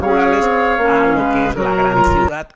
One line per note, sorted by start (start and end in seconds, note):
0.00 0.39 C#4
0.00 0.79 G#4
0.00 1.17 C#5
0.00 1.54 F5
0.39 0.77 C4
0.77 1.15 A#3
0.77 1.55 C#4
1.15 1.54 G#3
1.15 1.55 B4
1.55 2.29 F#3
1.55 1.91 F#4
1.55 2.29 A#4
1.55 2.29 A#5
1.91 2.29 F4